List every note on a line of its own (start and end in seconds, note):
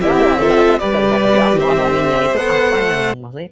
0.00 0.80 C4
0.00 0.40 E4
0.00 0.38 G4
0.00 0.79 E5
0.38 0.80 F4
0.38 0.78 A4
0.79 1.57 G3
0.79 2.38 G4
0.79 1.59 B4
0.79 1.58 D5
1.57 2.35 C4
1.57 3.14 C5
1.57 2.36 E5
2.35 2.75 B3
2.35 3.14 A4
2.35 3.14 F#5
2.76 3.14 A3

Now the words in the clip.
di Iya, awal betul. karena mereka dari ngomong di awal Ngomonginnya itu apa yang maksudnya